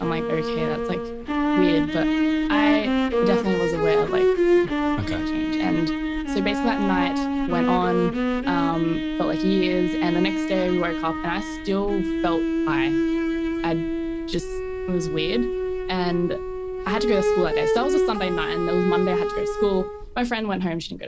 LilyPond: \new Staff \with { instrumentName = "viola" } { \time 4/4 \tempo 4 = 96 ais2 d'4 dis'4 | d'8 c'8 ais8 ais'8 gis'8 fis'8 f'8 d'8 | dis'2 cis'2 | b8 ais8 b8 cis'8 dis'2~ |
dis'2. e'4~ | e'2. fis'4~ | fis'2. gis'4 | a'8 fis'8 gis'2. | }